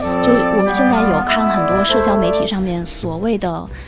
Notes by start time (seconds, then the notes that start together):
0.00 F3 C4 A4 D5
0.64 G3 B3 G4
0.94 F4
1.24 G#3 E4 E5
1.56 D5
1.87 A3 C5
2.20 D5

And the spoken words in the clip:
就是我们现在有看很多社交媒体上面所谓的。